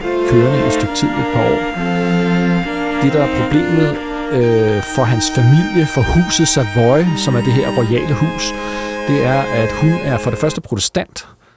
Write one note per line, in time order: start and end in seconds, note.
0.00 0.85 A3
0.00 0.47 F4
0.00 0.85 C5
0.00 4.40 F5
0.48 0.87 D#4
0.85 1.73 A#3
0.85 1.75 D4
0.85 1.74 A#4
1.75 2.63 F3
1.75 2.64 C4
1.75 2.64 A4
2.64 3.07 A#3
2.64 3.07 D4
2.64 7.93 A#4
3.07 3.51 C4
3.07 3.51 D#4
3.51 3.95 D4
3.51 3.93 F4
3.93 4.40 A#3
3.93 4.37 D4
4.40 7.04 D#4
4.40 10.56 D#4
4.40 7.05 G5
7.04 7.92 G3
7.04 7.94 A#5
7.94 10.56 G#3
7.94 10.56 C5
7.94 10.56 G#5